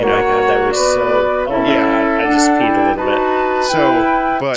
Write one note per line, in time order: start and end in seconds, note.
0.00 0.75 A#3
0.00 1.48 F#4
0.00 0.74 C#5
0.00 0.71 F#5
0.71 1.49 B3
0.71 1.48 B4
0.71 1.45 D5
1.48 2.22 C#4
1.48 2.23 E4
1.48 2.96 A4
1.48 2.22 E5
2.22 2.96 D4
2.22 2.58 D4
2.22 2.59 F#5
2.58 2.96 E4
2.58 2.96 G5
2.96 3.70 D#4
2.96 3.69 F#4
2.96 4.42 B4
2.96 3.68 A5
3.68 4.42 E4
3.68 4.42 G5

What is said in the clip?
you know. my god, that would be so. Oh my Yeah. god, I just peed a little bit, So, but